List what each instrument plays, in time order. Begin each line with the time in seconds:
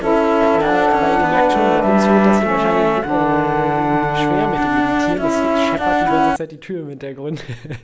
0.00 cello C#4, saxophone E4 A4, flute E5
0.61 cello D4, saxophone D4, flute F#5
0.91 cello C#4
1.20 cello B3, saxophone B4
1.53 cello A3
1.81 cello G3, flute E5
2.41 cello A3, saxophone C#4 A4
3.02 cello D3, saxophone D4, flute F#5
4.57 cello D4
5.17 cello C#4, saxophone E4, flute E5
5.76 saxophone D4, cello D4, flute F#5
6.03 cello C#4, saxophone E4